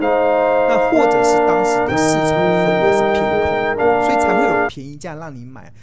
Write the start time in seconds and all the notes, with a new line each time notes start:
0.00 G#3 D#4 C5 F5
0.93 A#3 D4 A#4
1.88 D#3 D#4 G5
2.35 F3
2.80 G3
3.30 G#3
3.76 A#3 D4 F5
4.23 G#4